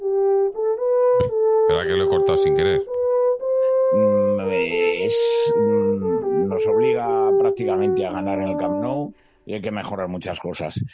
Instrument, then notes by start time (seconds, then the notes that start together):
horn
0.00 G4
0.54 A4
0.77 B4
1.29 A4
1.80 G4
2.86 B4
3.40 C5
4.42 A#4
4.70 A4
4.95 A#4
6.01 A4
6.22 G4
6.49 A4
7.04 G4
7.56 F#4
8.09 D4